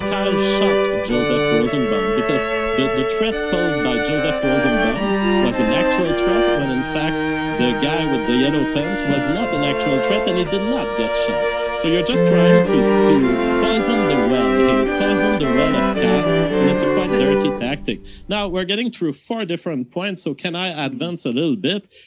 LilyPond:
<<
  \new Staff \with { instrumentName = "violin" } { \time 4/4 \tempo 4 = 109 d''2 fis''4 e''4~ | e''2 fis''2 | g''4 ais''4 a''4 g''4~ | g''1 |
f''2. d''4~ | d''2 c''4 ais'4 | f''2 e''4 g''4 | e''4 d''4 c''4 b'4 | }
  \new Staff \with { instrumentName = "violin" } { \time 4/4 b'2 d''4 cis''4~ | cis''2 d''2~ | d''2 c''4 d''4 | ais'1~ |
ais'4 c''2 ais'4~ | ais'2 a'4 g'4 | f'4 g'2. | c''8 b'8 a'8 g'8 a'8 fis'8 g'4 | }
  \new Staff \with { instrumentName = "viola" } { \time 4/4 g'2 a'2~ | a'1 | d'4 g'8 f'8 dis'4 f'4 | dis'1 |
f'1~ | f'2. d'4 | c'4 d'4 c'4 d'4 | c'4 d'2. | }
  \new Staff \with { instrumentName = "cello" } { \time 4/4 g2 d4 a4~ | a2 d'4. c'8 | ais8 a8 g4 c'4 ais4 | dis2. dis'4 |
d'4 a2 ais4~ | ais2 f4 g4 | a4 b4 c'4 b4 | a8 g8 fis8 e8 fis8 d8 g4 | }
>>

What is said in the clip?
Kyle shot Joseph Rosenbaum because the, the threat posed by Joseph Rosenbaum was an actual threat when in fact the guy with the yellow pants was not an actual threat and he did not get shot. So you're just trying to to poison the well here, poison the well of Kyle, and it's a quite the- dirty tactic. Now we're getting through four different points, so can I advance a little bit?